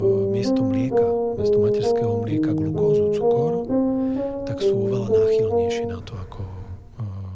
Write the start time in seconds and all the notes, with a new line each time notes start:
0.00 G3
0.43 C4
0.91 A#3
1.37 G#3
1.82 A#3
2.28 D#3
2.74 G#3
3.20 A#3
3.69 C4
4.15 C#4
4.59 G3
5.08 A3
5.49 A#3